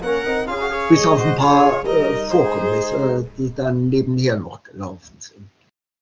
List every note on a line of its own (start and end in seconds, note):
0.00 0.23 A#3
0.00 0.25 C#4
0.00 0.48 A#4
0.00 0.47 F#5
0.25 0.47 C4
0.25 0.47 D#4
0.47 0.93 C#4
0.47 0.58 F4
0.47 0.72 G#4
0.47 0.92 F5
0.60 0.69 F#4
0.69 1.15 G#4
0.69 1.16 C#5
0.94 1.38 G#3
0.94 1.39 D#5
1.16 1.39 F#4
1.16 1.39 C5
1.38 1.82 C#3
1.38 1.84 F4
1.38 1.84 G#4
1.38 1.85 C#5
1.82 2.27 G3
1.82 3.22 D#4
1.82 2.29 A#4
1.82 2.29 D#5
2.29 3.22 G#3
2.29 3.20 G#4
2.29 3.20 C5